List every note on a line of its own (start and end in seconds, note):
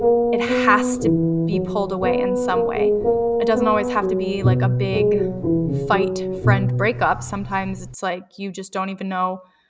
0.00 0.48 A#3
0.48 0.98 B3
1.03 1.51 E3
1.51 2.01 F#3
2.02 2.52 B3
2.52 2.75 A#3
2.75 3.00 G#3
3.04 3.54 A#3
3.54 4.00 B3
4.00 4.38 F#3
4.43 4.93 B2
4.93 5.17 G#3
5.17 5.42 F#3
5.43 5.66 E3
5.66 5.90 C#3
5.90 6.41 F#3
6.44 6.94 B2